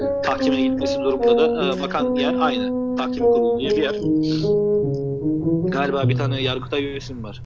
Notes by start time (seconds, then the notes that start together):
0.00 C#4
0.38 C4
0.80 C#4
1.19 A#3
1.59 F#3
1.98 B3
3.20 A#3
3.63 G#3
4.00 D#3
4.42 G#3
4.82 C#3
5.21 D#3
5.43 E3
5.61 F#3
6.01 B2